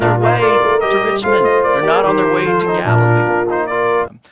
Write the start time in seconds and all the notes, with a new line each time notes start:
0.00 A#2 D4 F4 A#4
0.21 D#4 C5
0.39 A#3 F4 A#4 D5
0.63 A3
0.80 G3 G4 D#5
1.22 A3 F4 C5 F5
1.43 D#5
1.63 A#3 D5
1.82 G4 A#4
1.92 G#4
2.03 D#3 G4 C5
2.42 F3 F4 A4
2.66 D#4
2.84 A#2 D4 F4 A#4
3.26 A#3
3.49 D#4 C5
3.66 F4 A#4 D5